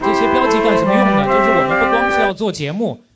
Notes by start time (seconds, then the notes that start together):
0.00 C4 E4 G4 C5
0.22 B3
0.42 A3 A4
0.65 C5
0.83 G3 G4 D5
1.01 B4
1.24 C4 C5 E5
1.67 D5 F5
1.91 G5
2.10 B3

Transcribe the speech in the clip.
这些标记干什么用呢？就是我们不光是要做节目。